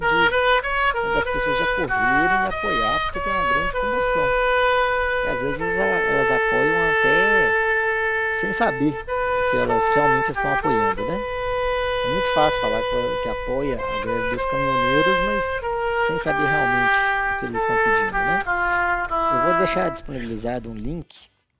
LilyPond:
\new Staff \with { instrumentName = "oboe" } { \time 4/4 \tempo 4 = 96 ais'8 b'8 cis''8 ais'8 b'4 fis'4 | dis''4 cis''4 b'2~ | b'4 a'2.~ | a'2~ a'8 b'4 a'8~ |
a'8 g'8 a'8 b'2~ b'8~ | b'2 c''8 b'8 c''4~ | c''4 ais'4 g'2 | a'4 g'8 f'4 e'4. | }